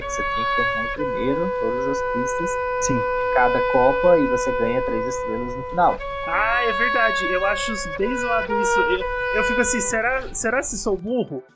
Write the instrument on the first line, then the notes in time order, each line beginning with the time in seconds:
oboe
0.00 C#5
0.97 B4
5.99 C#5
8.01 B4
8.48 A#4
8.99 B4